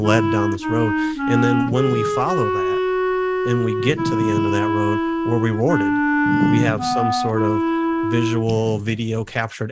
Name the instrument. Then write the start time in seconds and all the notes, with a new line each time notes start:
clarinet
0.00 E4
0.59 D#4
1.14 C#4
1.72 G#4
2.25 F#4
3.94 E4
5.65 D4
6.75 B3
7.33 E4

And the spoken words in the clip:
led down this road and then when we follow that and we get to the end of that road, we're rewarded. We have some sort of visual video captured